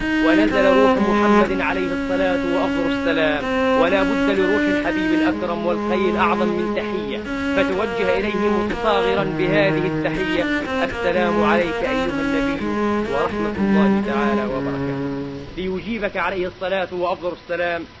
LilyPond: \new Staff \with { instrumentName = "cello" } { \time 4/4 \tempo 4 = 124 dis'4 c'4 gis4 cis'4~ | cis'2. c'4 | cis'4 d'4 dis'4 gis4~ | gis2. cis'4 |
ais4 gis4 ais4 dis4~ | dis4 dis'8 d'8 c'8 ais8 gis4 | ais8 c'8 cis'4 gis4 ais8 gis8 | g4 gis4 cis2 | }